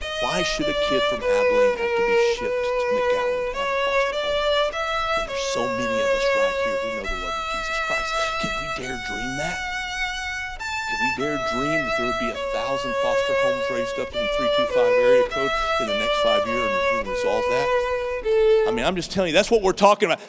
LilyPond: \new Staff \with { instrumentName = "violin" } { \time 4/4 \tempo 4 = 102 dis''4 d''4 b'4 ais'4 | b'2 cis''4 d''4 | e''4 cis''2. | e''2. fis''4~ |
fis''2 a''4 e''4~ | e''4 cis''2. | d''4 b'4 e''4 d''4 | cis''4 b'2 a'4 | }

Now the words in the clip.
why should a kid from Abilene have to be shipped to McAllen to have a foster home when there's so many of us right here who know the love of Jesus Christ? Can we dare dream that? Can we dare dream that there would be a thousand foster homes raised up in the 325 area code in the next five years and resolve that? I mean, I'm just telling you, that's what we're talking about.